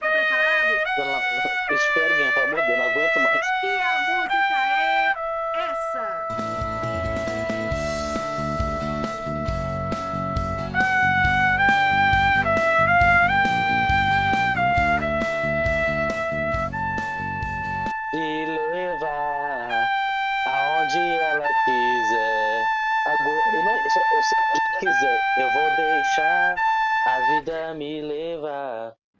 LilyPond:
\new Staff \with { instrumentName = "trumpet" } { \time 4/4 \tempo 4 = 70 dis''4 fis''4 d''4 e''4 | fis''4 g''4 e''2~ | e''1~ | e''8 fis''4 g''4 e''8 f''8 g''8~ |
g''4 f''8 e''2 a''8~ | a''2. g''4~ | g''4 a''2.~ | a''4 g''2 a''4 | }